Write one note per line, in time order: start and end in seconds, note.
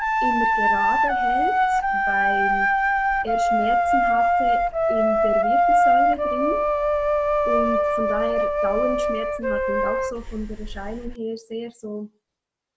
0.00 1.08 A5
1.08 1.80 F#5
1.81 3.26 G5
3.26 4.70 F5
4.72 5.43 E5
5.43 6.15 F5
6.17 9.41 D5
9.41 10.14 C5